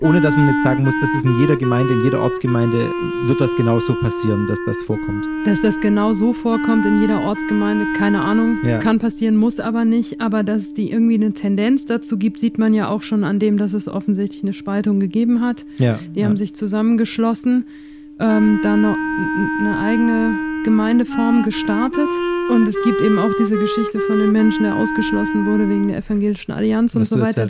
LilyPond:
\new Staff \with { instrumentName = "clarinet" } { \time 4/4 \tempo 4 = 74 d'4 dis'8 f'8 fis'4 f'4~ | f'2 dis'2 | d'4 dis'2 d'4~ | d'1~ |
d'1~ | d'2~ d'8 dis'4.~ | dis'2 cis'8 dis'8 f'4 | g'4 gis'8 g'8 dis'2 | }